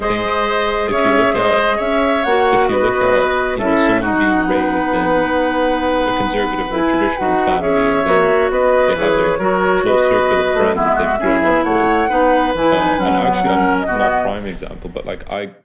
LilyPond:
<<
  \new Staff \with { instrumentName = "flute" } { \time 4/4 \tempo 4 = 134 dis''2 e''4 dis''4 | e''4 fis''4 dis''2 | e''4 fis''2.~ | fis''2. gis''4 |
fis''4 e''2 dis''4 | cis''2 dis''2 | e''2 fis''2 | gis''4 fis''4.~ fis''16 dis''4~ dis''16 | }
  \new Staff \with { instrumentName = "oboe" } { \time 4/4 c''2 cis''4 c''4 | cis''2 b'2 | a'4 fis'4 b'2~ | b'1~ |
b'4 cis''2 b'4~ | b'4 ais'4 b'2 | e'8 fis'8 gis'4 cis''4 b'4~ | b'2 ais'4 fis'4 | }
  \new Staff \with { instrumentName = "clarinet" } { \time 4/4 gis'1~ | gis'4 fis'2. | e'4 dis'2.~ | dis'2. e'4 |
fis'4 gis'4 fis'2 | gis'4 fis'2. | b4 e'2 dis'4 | e'8 dis'8 cis'8 b8 cis'4 b4 | }
  \new Staff \with { instrumentName = "bassoon" } { \time 4/4 gis2 cis'4 gis4 | cis'4 ais4 b2 | cis'4 dis'4 b2~ | b2. e'4 |
dis'4 cis'4 ais4 b4 | e4 fis4 b4. a8 | gis4 cis'8 b8 a4 b4 | e4 fis2 b,4 | }
>>